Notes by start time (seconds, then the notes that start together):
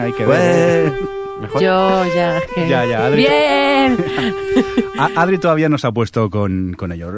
0.00 G4
1.49 A4
1.78 B4
1.97 C5
2.47 B4
2.96 A4
3.48 G4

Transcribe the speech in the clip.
Hay que ver. Pues, Mejor. Yo ya, es que... Ya, ya, Adri- ¡Bien! Adri todavía nos ha puesto con, con ello.